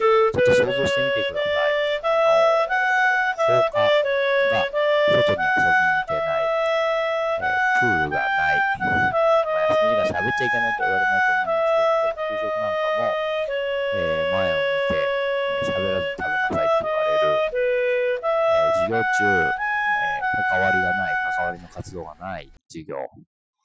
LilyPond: \new Staff \with { instrumentName = "clarinet" } { \time 4/4 \tempo 4 = 89 a'8 b'8 cis''4 d''4 e''4 | fis''4 e''8 d''8 cis''4 d''4 | fis''4 e''2 fis''4 | g''4 fis''8 e''8 dis''4 gis''4 |
fis''4 e''4 dis''2 | cis''1 | fis''8 e''8 dis''4 b'4 e''4 | fis''4 gis''4 fis''2 | }